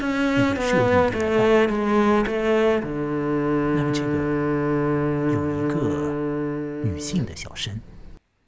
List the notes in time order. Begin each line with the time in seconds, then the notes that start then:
0.00 C#4
0.56 B3
1.13 A3
1.69 G#3
2.26 A3
2.83 D3